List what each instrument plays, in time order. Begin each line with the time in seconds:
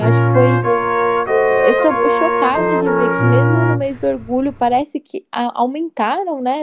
0.00 tuba A#2, trombone C#4, horn F4, trumpet A#4
0.33 trumpet C5
0.62 tuba A#3, trombone F4, horn A#4, trumpet C#5
1.26 tuba A3, trombone F#4, horn C5, trumpet D#5
1.78 trombone F4
1.88 tuba A#3, horn A#4, trumpet C#5
2.53 tuba F3, trombone D#4, horn A4, trumpet C5
2.85 trombone C#4, trumpet A#4
3.18 tuba A#2, horn F4